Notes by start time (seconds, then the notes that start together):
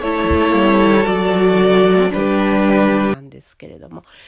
0.00 A3 E4 A4 C#5
0.52 G3
1.03 F#3 F#4 D5
2.09 G3 D4 G4 B4